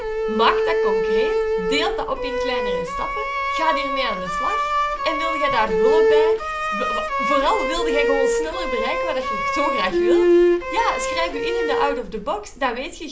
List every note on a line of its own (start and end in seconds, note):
0.00 2.12 A4
2.16 2.87 B4
2.87 4.25 C#5
4.25 4.96 D5
4.97 5.67 C#5
5.67 6.38 A4
6.39 7.08 D#5
7.08 7.44 C#5
7.47 7.77 C5
7.77 8.48 A#4
8.52 9.22 C5
9.22 9.90 C#5
9.90 10.60 F4
10.60 11.31 C5
11.32 12.03 A#4